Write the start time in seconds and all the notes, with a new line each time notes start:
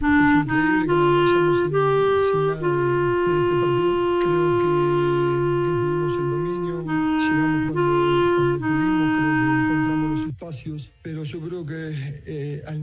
0.01 D4
0.46 D#4
0.85 F4
1.70 G4
2.60 F4
6.85 D#4
7.73 F4
8.58 D#4